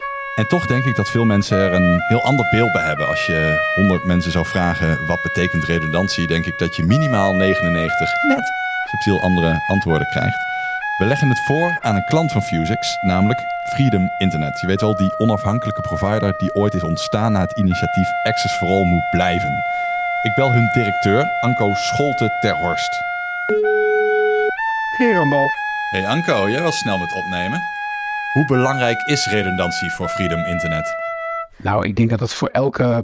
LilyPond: \new Staff \with { instrumentName = "trumpet" } { \time 4/4 \tempo 4 = 61 cis''4. dis''8 f''4 dis''4 | cis''2. dis''4 | f''8 fis''8 gis''4 fis''4 gis''4 | f''2. dis''4~ |
dis''2 f''2~ | f''1 | fis''4 a''4 gis''2~ | gis''4 fis''4. e''4. | }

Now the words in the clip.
En toch denk ik dat veel mensen er een heel ander beeld bij hebben. Als je 100 mensen zou vragen wat betekent redundantie, denk ik dat je minimaal 99 net subtiel andere antwoorden krijgt. We leggen het voor aan een klant van Fusix, namelijk Freedom Internet. Je weet wel, die onafhankelijke provider die ooit is ontstaan na het initiatief Access for All moet blijven. Ik bel hun directeur, Anko Scholte ter Horst. Hey. Hey Anko, jij was snel met opnemen. Hoe belangrijk is redundantie voor Freedom Internet? Nou, ik denk dat dat voor elke